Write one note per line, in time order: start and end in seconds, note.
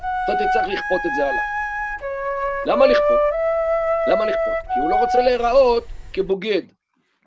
0.00 0.66 F#5
0.67 1.99 G#5
2.00 2.66 C#5
2.67 3.31 D5
3.31 4.63 E5
4.66 5.32 F#5